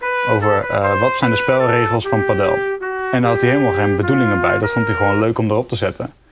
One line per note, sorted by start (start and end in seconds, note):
0.01 0.41 B4
0.41 0.61 A4
0.62 0.82 B4
0.82 1.21 C5
1.21 1.59 B4
1.59 1.99 A4
2.04 2.80 G4
2.80 3.20 F#4
3.22 4.02 G4
4.02 4.62 F4
4.62 5.22 A#4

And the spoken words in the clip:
over eh, wat zijn de spelregels van padel. En daar had hij helemaal geen bedoelingen bij. Dat vond hij gewoon leuk om erop te zetten.